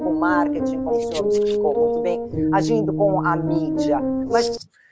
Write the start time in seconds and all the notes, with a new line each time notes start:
0.00 D#4
0.28 D4
0.58 C4
0.87 A#3
1.17 G#3
1.73 A#3
2.32 D#3
3.46 D#4
3.76 D4
3.98 C4
4.29 A#3